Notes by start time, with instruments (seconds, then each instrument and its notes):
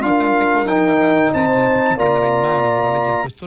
0.00 tuba D4, trombone F4, horn A#4, trumpet F5
0.65 tuba D#4, trombone D#4, trumpet G5
1.33 tuba C4, horn C5, trumpet A5
1.96 tuba A#3, trombone F4, horn D5, trumpet A#5